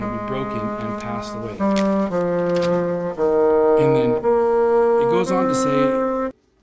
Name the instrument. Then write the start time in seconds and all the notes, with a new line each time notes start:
bassoon
0.00 G#3
1.58 G3
2.09 F3
3.16 D#3
4.22 A#3
5.25 C4